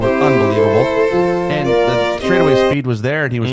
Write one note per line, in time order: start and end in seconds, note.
0.00 0.54 C4
0.00 1.09 E4
0.00 0.53 G4
0.00 1.64 C5
0.53 1.10 A3
0.53 1.64 A4
1.09 1.65 F3
1.09 2.19 F4
1.64 2.20 A#3
1.64 2.20 A#4
1.64 2.19 D5
2.20 2.73 C4
2.20 2.73 G4
2.20 2.73 C5
2.20 2.73 D#5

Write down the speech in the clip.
was unbelievable, and the straightaway speed was there, and he was.